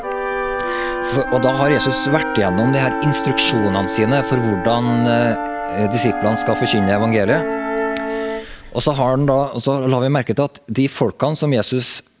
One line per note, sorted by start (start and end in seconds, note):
0.00 1.20 B3
0.00 0.61 G4
0.00 1.22 D5
0.00 4.83 G5
0.61 1.22 F4
1.22 2.42 C4
1.22 2.42 D#4
1.22 2.13 C5
2.13 2.42 A#4
2.42 4.82 C#4
2.42 4.81 E4
2.42 6.01 A4
4.81 6.00 D4
4.81 7.22 D4
4.81 7.22 F5
6.00 7.20 B3
6.00 7.21 G#4
7.22 8.42 A3
7.22 8.42 C#4
7.22 8.46 A4
7.22 8.42 E5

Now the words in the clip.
For, og Da har Jesus vært igjennom de her instruksjonene sine for hvordan disiplene skal forkynne evangeliet. Og så, da, så la vi merke til at de folkene som Jesus